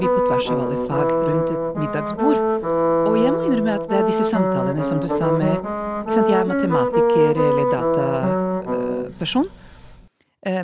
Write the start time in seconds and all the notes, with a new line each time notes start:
0.00 B3
0.44 B2
0.89 E3
1.74 G#3
2.16 A3
2.62 E3
3.87 A3
4.33 F#3
4.75 C#3
5.08 D3
5.19 E3
5.40 F#3
5.62 G#3
6.04 A3
6.46 C#4
6.69 B3
6.91 A#3
7.34 B3
7.77 E3
8.21 F#3
8.64 B2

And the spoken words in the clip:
vi på tvers av alle fag rundt et middagsbord. Og jeg må innrømme at det er disse samtalene som du sa med Ikke sant, jeg er matematiker eller dataperson. Eh,